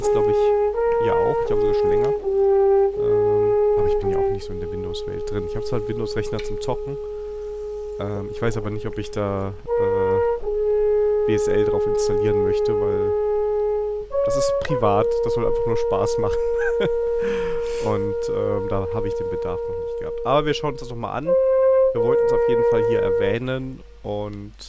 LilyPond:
\new Staff \with { instrumentName = "horn" } { \time 4/4 \tempo 4 = 82 gis'4 ais'4 gis'4 g'4 | gis'4. g'8 gis'2~ | gis'1~ | gis'4~ gis'16 ais'4 gis'4.~ gis'16~ |
gis'2.~ gis'16 cis''8. | b'16 ais'2.~ ais'8.~ | ais'1~ | ais'4 c''4 ais'2 | }